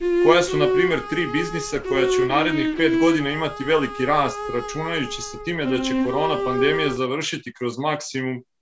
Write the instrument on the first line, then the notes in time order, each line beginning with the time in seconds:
viola
0.00 F4
0.47 F#4
0.91 G#4
1.84 F#4
2.29 D#4
2.77 E4
3.18 G#4
5.63 C4
6.07 G4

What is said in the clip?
koja su, na primjer, tri biznisa koja će u narednih pet godina imati veliki rast, računajući sa time da će korona pandemija završiti kroz maksimum